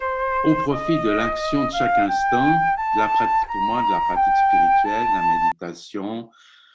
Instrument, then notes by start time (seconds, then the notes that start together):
flute
0.00 C5
0.70 D#5
1.72 F5
2.07 G5
2.76 A5
3.47 A#5
4.15 G5
4.84 A5